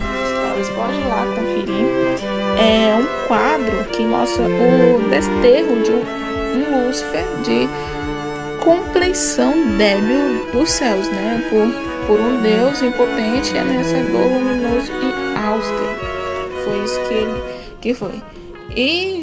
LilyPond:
<<
  \new Staff \with { instrumentName = "violin" } { \time 4/4 \tempo 4 = 109 e''4 d''2 c''4 | d''4 e''4 f''8 e''8 d''4 | c''4 ais'4 a'4 e''4 | fis''1~ |
fis''4 a''2 gis''4~ | gis''2 fis''2~ | fis''4 gis''2 fis''4 | e''2 dis''2 | }
  \new Staff \with { instrumentName = "violin" } { \time 4/4 c''2 b'4 g'4 | b'4 c''2 ais'4 | a'4 g'8 f'8 e'4 a'4~ | a'1~ |
a'2 b'2~ | b'4 cis''2 b'4~ | b'2. fis'4 | b'4 cis''4 b'2 | }
  \new Staff \with { instrumentName = "viola" } { \time 4/4 g'4. d'8 g'8 f'8 e'4 | g'2 a'8 c''8 f'4~ | f'8 e'8 d'4 cis'2 | d'1~ |
d'4 e'4 fis'4 e'4~ | e'2. dis'8 cis'8 | dis'4 e'4 b8 cis'8 dis'8 cis'8 | gis'4 fis'2. | }
  \new Staff \with { instrumentName = "cello" } { \time 4/4 c'4 g2 c4 | g4 c'8 b8 a4 ais4 | f4 g4 a2 | d'4 d2. |
d'4 cis'4 dis'4 e'4~ | e'8 dis'8 cis'8 b8 a8 fis8 b8 a8 | gis8 fis8 e8 fis8 gis8 a8 b8 ais8 | gis4 ais4 b2 | }
>>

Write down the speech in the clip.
nos stories. Pode ir lá conferir. É um quadro que mostra o desterro de um, um Lúcifer de compleição débil dos céus, né? Por por um Deus impotente, ameaçador, luminoso e austero. Foi isso que ele que foi. E